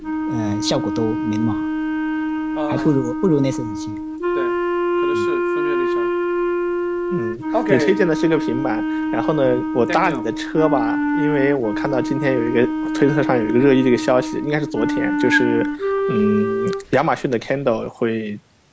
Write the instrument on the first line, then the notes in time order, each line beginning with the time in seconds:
clarinet
0.00 D#4
4.19 F4
7.38 D#4
10.53 D4
11.59 D#4
14.72 D4
15.78 G4